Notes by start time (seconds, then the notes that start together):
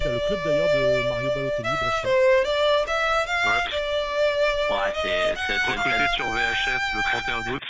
0.00 D5
1.63 E5
2.04 C5
2.44 D5
2.87 E5
3.26 F5
3.71 D5
4.93 D#5
5.35 F#5
5.76 F5
6.17 G5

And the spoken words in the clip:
bah, le club d'ailleurs de Mario Balotelli, Brescia? Ouais, c'est, c'est, Recruté sur VHS le 31 août.